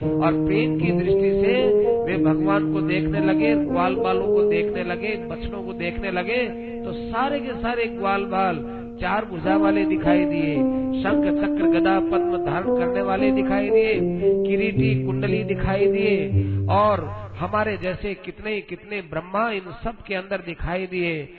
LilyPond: \new Staff \with { instrumentName = "tuba" } { \time 4/4 \tempo 4 = 114 dis4. f8 g4 gis8 ais8 | dis2 dis'8 d'8 c'8 ais8 | gis4 ais2.~ | ais1~ |
ais2 dis'4 d'4 | c'4 d'4 e'4 f'4 | b4 c'4 a8 f8 g4 | c4 fis4 g4 g,4 | }